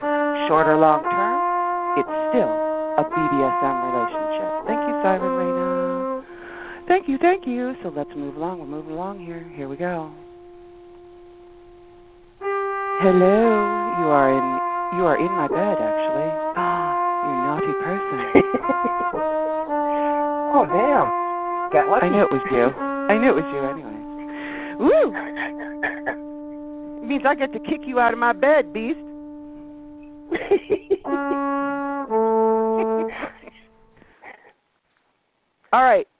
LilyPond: \new Staff \with { instrumentName = "trombone" } { \time 4/4 \tempo 4 = 58 d'8 dis'8 f'4 dis'4 f'4 | dis'8 d'8 c'4 f'2~ | f'1 | g'4 f'2 dis'4 |
f'4 g'4 f'8 dis'8 d'4 | f'4 g'4 cis'4 d'4~ | d'1~ | d'2 cis'4 a4 | }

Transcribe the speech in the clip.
Short or long term, it's still a BDSM relationship. Thank you, Siren Raina. Thank you, thank you. So let's move along. We're moving along here. Here we go. Hello. You are in you are in my bed actually. Ah, you naughty person. oh damn. Got lucky. I knew it was you. I knew it was you anyway. Woo! Means I get to kick you out of my bed, beast. All right.